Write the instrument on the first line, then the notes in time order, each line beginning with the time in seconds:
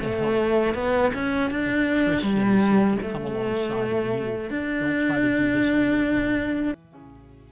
cello
0.00 A3
0.74 B3
1.14 C#4
1.50 D4
2.22 G3
3.02 A3
4.50 D4